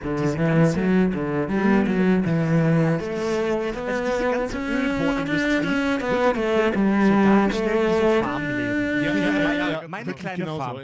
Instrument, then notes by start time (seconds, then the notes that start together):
cello
0.03 D3
0.36 E3
0.75 F#3
1.14 D3
1.48 G3
1.86 F#3
2.25 E3
2.99 A3
3.74 B3
4.52 C#4
5.26 D4
5.62 C#4
6.00 B3
6.35 A3
6.74 G3
7.52 A3
8.24 D4